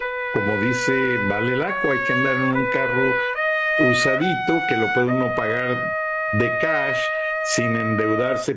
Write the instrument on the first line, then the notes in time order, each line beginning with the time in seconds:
trumpet
0.00 B4
1.67 C#5
2.54 B4
3.35 D#5
4.20 F#5
5.07 D#5